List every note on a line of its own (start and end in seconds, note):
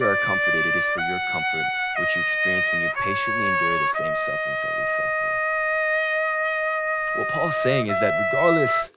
0.00 0.97 D5
0.97 1.95 F#5
1.95 2.93 D#5
2.95 3.93 C#5
3.93 7.87 D#5
7.88 8.86 E5